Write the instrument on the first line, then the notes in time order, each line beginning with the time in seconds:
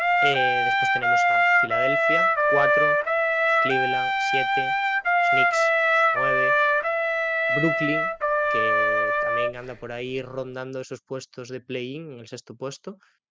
trumpet
0.00 F5
0.34 G5
1.02 F5
1.69 E5
2.36 D5
3.05 E5
3.69 G5
5.04 F5
5.51 E5
6.15 D5
6.83 E5
8.20 D5